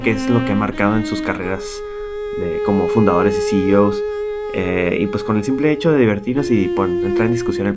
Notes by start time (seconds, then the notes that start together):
0.00 C4
0.73 D#4
1.40 G#4
6.34 F4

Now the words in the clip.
Qué es lo que han marcado en sus carreras de, como fundadores y CEOs. Eh, y pues con el simple hecho de divertirnos y pues, entrar en discusión el